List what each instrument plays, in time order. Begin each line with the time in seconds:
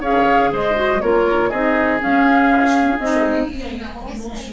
0.00 bassoon C#4, clarinet G#4, oboe C#5, flute F5
0.52 bassoon G#3, oboe C5, flute D#5
0.75 clarinet F#4
1.01 bassoon A#3, clarinet F4, oboe A#4, flute C#5
1.49 bassoon C4, clarinet D#4, oboe G#4, flute D#5
1.99 clarinet C#4, bassoon C#4, flute F5
2.99 bassoon C4, clarinet D#4, flute D#5